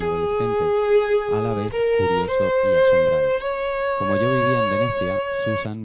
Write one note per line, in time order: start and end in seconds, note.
0.00 1.69 G#4
1.71 2.27 A#4
2.27 3.40 C5
3.40 5.66 C#5